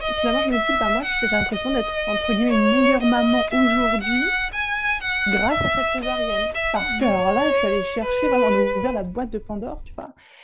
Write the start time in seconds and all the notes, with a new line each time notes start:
0.00 D#5
0.51 E5
1.01 F#5
1.52 D#5
2.50 C#5
3.00 D#5
3.50 E5
4.00 F#5
4.52 G#5
5.00 F#5
5.50 E5
6.02 D#5
6.54 E5
6.75 F#5
7.00 C#5
8.00 B4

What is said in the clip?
Finalement, je me dis, bah moi, j'ai l'impression d'être, entre guillemets, une meilleure maman aujourd'hui grâce à cette césarienne. Parce que, mmh. alors là, je suis allée chercher, vraiment, on a ouvert la boîte de Pandore, tu vois.